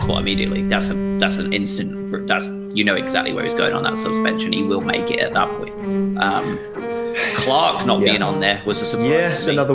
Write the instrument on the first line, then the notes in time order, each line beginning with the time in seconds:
double bass
0.00 G3
2.91 C4
3.38 A#3
3.86 A3
4.84 A#3
5.34 G#3
5.81 G3
6.27 G#3
6.79 A#3
7.27 G#3
7.76 G3
8.21 D#3
8.71 A#3